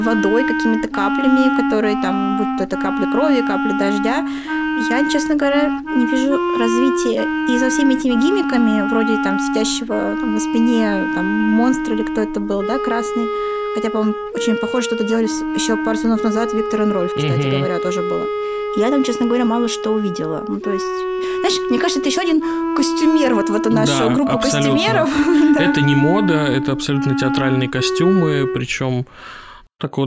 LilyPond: \new Staff \with { instrumentName = "clarinet" } { \time 4/4 \tempo 4 = 67 dis'4 cis'4 c'4 cis'4~ | cis'4 dis'4 cis'8 dis'8 f'4 | dis'4 cis'2 dis'4~ | dis'2 gis'2 |
ais'4 dis'4 gis'2~ | gis'2. fis'4~ | fis'4 e'2 a4 | d'2 cis'4 fis'4 | }